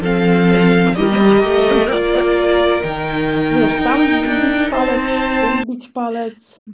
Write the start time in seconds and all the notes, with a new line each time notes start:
0.00 F3 C4 A4 F5
0.95 G3 G4 A#4 D#5
1.43 A3
1.88 A#3 F4 D5
2.82 D#3 D#4 G5
3.78 D#4
4.26 D4
4.70 C4 C5 A5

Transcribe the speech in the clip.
Jeśli można to masażem nazwać. Wiesz, tam wbić palec, tu wbić palec.